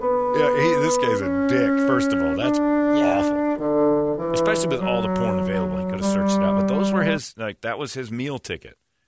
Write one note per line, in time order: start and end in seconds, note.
0.00 1.19 B3
1.19 2.39 C#4
2.40 3.58 D4
3.58 4.17 D3
4.17 4.77 E3
4.79 5.99 F#3
5.99 7.18 G3